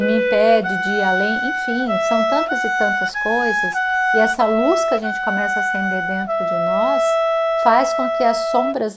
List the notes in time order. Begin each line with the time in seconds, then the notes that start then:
0.00 B4
0.62 F#5
1.87 E5
2.48 F#5
3.13 G#5
3.73 F#5
4.38 E5
5.02 F#5
6.26 E5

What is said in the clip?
me impede de ir além, enfim, são tantas e tantas coisas, e essa luz que a gente começa a acender dentro de nós, faz com que as sombras